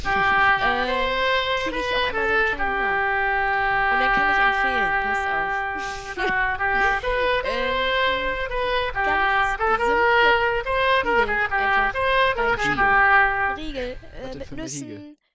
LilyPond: \new Staff \with { instrumentName = "oboe" } { \time 4/4 \tempo 4 = 141 g'2 c''2 | b'4 a'4 g'2~ | g'1~ | g'2~ g'8 fis'4 g'8~ |
g'8 b'4 c''2~ c''8 | b'4 g'4. a'8 ais'4~ | ais'4 c''4 ais'8 gis'8 g'4 | c''4 ais'8 gis'8 g'2 | }